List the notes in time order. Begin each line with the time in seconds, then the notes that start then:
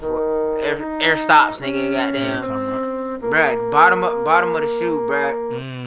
0.00 D#3
0.77 D#4
1.60 C#4
2.39 C4
3.21 A#3